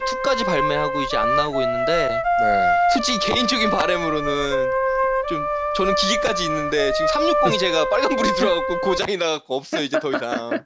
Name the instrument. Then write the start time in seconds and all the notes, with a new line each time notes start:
flute
0.00 C5
1.09 D5
1.51 E5
2.23 F5
2.97 D5
4.50 C5
5.23 D5
6.75 D#5
7.12 D5
7.49 C5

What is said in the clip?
2까지 발매하고 이제 안 나오고 있는데 네. 솔직히 개인적인 바람으로는 좀 저는 기기까지 있는데 지금 360이 제가 빨간불이 들어갖고 고장이 나갖고 없어요 이제 더 이상.